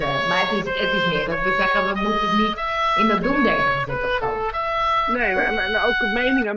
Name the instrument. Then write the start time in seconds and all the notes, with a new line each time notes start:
oboe
0.00 C#5
0.65 C5
1.30 C#5
1.94 D#5
2.56 E5
3.22 C#5
3.88 B4
4.21 A4
4.52 E5
5.20 F#5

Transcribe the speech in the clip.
uh, maar het is, het is meer dat we zeggen, we moeten niet in dat doemdenken gaan zitten of zo. Nee, en ook meningen